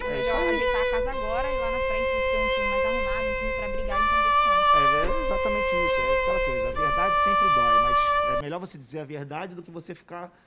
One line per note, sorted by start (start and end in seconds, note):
0.00 1.11 B4
1.12 3.91 C5
3.91 5.03 D5
5.06 6.74 C5
6.75 8.41 D5